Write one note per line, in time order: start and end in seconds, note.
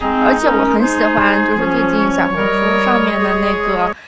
0.00 1.54 G#3
0.00 0.40 C4
0.00 0.79 D#4
0.00 0.39 G#4
0.41 0.79 C#4
0.41 0.78 A#4
0.78 1.56 D#4
0.78 1.99 G#4
0.78 1.57 C5
1.54 2.33 F3
1.54 2.34 C#4
1.54 2.36 C#5
1.99 3.93 C#5
2.34 3.14 G3
2.34 3.12 A#4
2.34 3.93 D#5
3.16 3.93 G#3
3.16 3.93 G#4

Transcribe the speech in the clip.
而且我很喜欢，就是最近小红书上面的那个